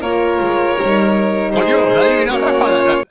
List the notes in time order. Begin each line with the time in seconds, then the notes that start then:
0.00 A#3 F4 A#4 C#5
0.40 G#3
0.78 G3 D#4
1.51 G#3 G#4 C5
2.28 A#3 C#4 F#4 C#5
2.66 F4